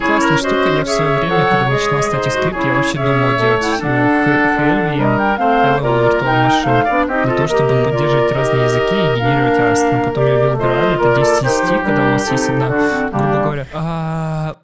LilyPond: <<
  \new Staff \with { instrumentName = "flute" } { \time 4/4 \tempo 4 = 142 cis''4 dis''4 e''4 fis''4 | dis''2 cis''4 e''4~ | e''8 fis''16 g''16 fis''2~ fis''8. dis''16~ | dis''16 g''8 f''4 d''4 g''4 f''16~ |
f''8. dis''2 d''4 dis''16~ | dis''4.~ dis''16 f''2~ f''16 | d''4 dis''4 d''4 c''4 | ais'4 a'2 g'4 | }
  \new Staff \with { instrumentName = "oboe" } { \time 4/4 gis'8 ais'8 c''4 cis''2~ | cis''4 c''4 gis'4 cis''4~ | cis''4 a'2~ a'8. ais'16~ | ais'8. c''4 ais'2 c''16~ |
c''16 d''8 g'8 a'8 ais'2~ ais'16~ | ais'1~ | ais'4 c''4 ais'8 a'8 g'4~ | g'2 fis'4 d'4 | }
  \new Staff \with { instrumentName = "clarinet" } { \time 4/4 e'4 fis'4 gis'4 a'4 | gis'4. fis'8 e'4 gis'4 | a'8 e'8 d'2.~ | d'8. c'4 f'4 dis'4~ dis'16~ |
dis'16 d'8 dis'8 f'8 g'4 f'4 g'16~ | g'4.~ g'16 d'2~ d'16 | g'4 f'2 dis'4 | d'4 dis'4 d'8 c'8 ais4 | }
  \new Staff \with { instrumentName = "bassoon" } { \time 4/4 cis'2. f8 fis8 | gis4 gis,4 cis4 cis'4 | a4 d'4.~ d'16 d4 g16~ | g8. a4 ais4 dis'4 a16~ |
a16 b8 c'4 ais2 dis16~ | dis4.~ dis16 ais2~ ais16~ | ais4 a4 ais4 dis8 f8 | g4 c4 d4 g4 | }
>>